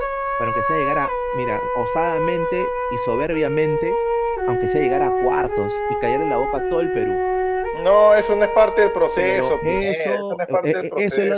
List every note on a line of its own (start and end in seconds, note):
0.00 1.08 C#5
1.08 3.26 B4
3.32 4.37 A#4
4.37 5.46 F#4
5.47 6.56 G#4
6.56 7.64 F#4
7.64 9.82 A#4